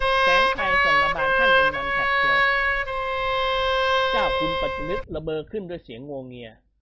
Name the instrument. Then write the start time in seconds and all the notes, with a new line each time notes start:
oboe
0.00 C5
0.57 C#5
1.17 C5
1.72 C#5
2.86 C5